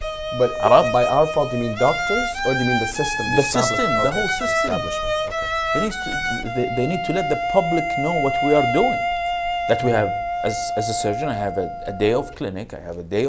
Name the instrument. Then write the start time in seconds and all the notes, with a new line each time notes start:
violin
0.01 D#5
1.76 F5
2.34 G5
2.94 G#5
3.55 E5
4.11 F#5
4.40 E5
4.71 D#5
5.30 E5
5.90 F#5
6.45 F5